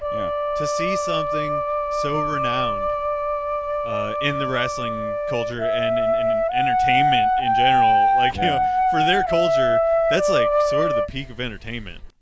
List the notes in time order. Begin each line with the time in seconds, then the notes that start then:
0.00 D5
5.58 E5
6.48 F#5
7.40 G5
8.35 F#5
9.26 E5
10.17 D5